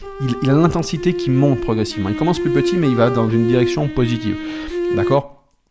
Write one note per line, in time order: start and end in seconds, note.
0.02 0.95 G4
0.95 1.90 F4
1.90 2.35 D#4
2.35 2.82 F4
2.82 3.29 G4
3.30 3.78 F4
3.81 4.69 D#4
4.69 5.16 F4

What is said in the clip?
Il, a l'intensité qui monte progressivement. Il commence plus petit, mais il va dans une direction positive. D'accord?